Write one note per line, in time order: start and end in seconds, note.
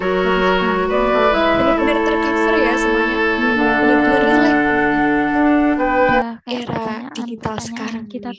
0.00 0.88 F#3
0.00 1.30 F#4
0.00 0.88 A#4
0.00 0.88 C#5
0.88 1.11 B3
0.88 1.76 B4
0.88 1.33 D5
1.13 1.32 A3
1.30 1.77 G#3
1.30 3.52 E4
1.30 1.78 E5
1.76 3.54 A3
1.76 5.76 A4
1.76 3.55 C#5
3.54 5.32 D3
3.54 6.20 D4
3.54 5.78 F#5
5.32 5.76 D4
5.76 6.20 B3
5.76 6.22 B4
5.76 6.22 G5